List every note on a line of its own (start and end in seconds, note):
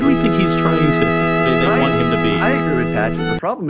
0.00 3.39 E3
0.00 3.39 B3
0.00 3.15 G#4
0.00 3.17 E5
3.15 3.39 A4
3.15 3.39 F#5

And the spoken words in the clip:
do we think he's trying to? They, they I- want him to be. I agree with Patches. The problem